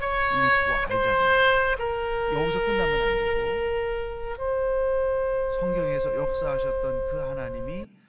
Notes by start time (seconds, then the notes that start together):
0.00 C#5
0.89 C5
1.78 A#4
4.38 C5